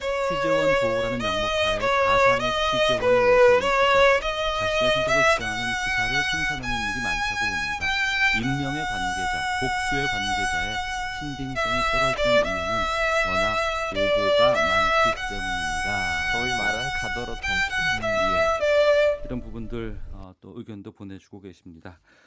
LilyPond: \new Staff \with { instrumentName = "violin" } { \time 4/4 \tempo 4 = 100 cis''2 dis''4 cis''4 | dis''4 b'4 cis''4 dis''4~ | dis''8 e''8 fis''2 gis''4~ | gis''4 g''4 fis''2~ |
fis''2.~ fis''16 e''8.~ | e''16 d''8 e''2~ e''8 d''8.~ | d''16 e''4 fis''2~ fis''8.~ | fis''4 g''8 fis''8 e''4 d''4 | }